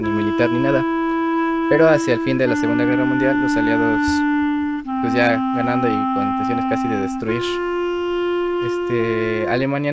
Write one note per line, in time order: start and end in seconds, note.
0.00 2.40 E4
2.43 4.83 D4
4.84 7.24 C4
7.24 9.63 F4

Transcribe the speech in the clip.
ni militar ni nada, pero hacia el fin de la Segunda Guerra Mundial, los aliados, pues ya ganando y con intenciones casi de destruir, este, Alemania